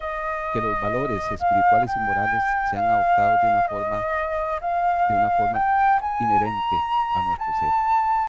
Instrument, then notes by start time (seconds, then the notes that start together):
flute
0.00 D#5
1.39 F5
1.85 G5
2.75 F5
3.67 D#5
4.60 F5
5.53 G5
6.01 G#5
6.44 A#5
7.38 A5